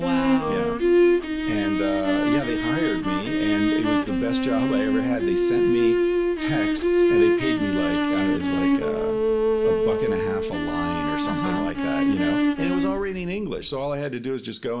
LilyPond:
\new Staff \with { instrumentName = "viola" } { \time 4/4 \tempo 4 = 148 c'4 ais4 f'4 dis'4~ | dis'4 d'4 dis'4. d'8 | dis'4. d'8 c'2~ | c'8. f'2. dis'16~ |
dis'8. f'4. dis'8 d'4~ d'16~ | d'8. cis'4 a2~ a16~ | a2 d'2~ | d'4 cis'4 d'4 cis'4 | }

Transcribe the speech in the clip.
Wow. Yeah. And uh, yeah, they hired me, and it was the best job I ever had. They sent me texts, and they paid me like I don't know, it was like uh, a buck and a half a line or something Uh-huh. like that, you know. And it was already in English, so all I had to do was just go